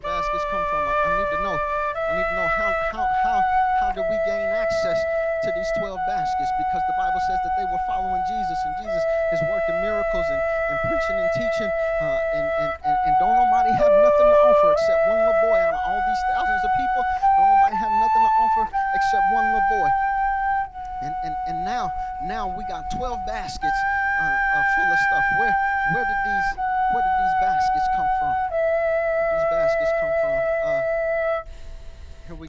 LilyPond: \new Staff \with { instrumentName = "flute" } { \time 4/4 \tempo 4 = 61 d''2 e''4 fis''4 | e''2 fis''2~ | fis''4 e''2.~ | e''4 fis''4 d''4 e''4 |
fis''4. g''8 a''4 g''4~ | g''4 fis''2. | g''2. fis''4~ | fis''4 e''2. | }